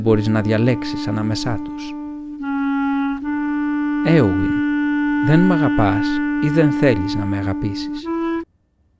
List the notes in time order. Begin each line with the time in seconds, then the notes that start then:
0.00 D4
2.39 C#4
3.21 D4
8.02 E4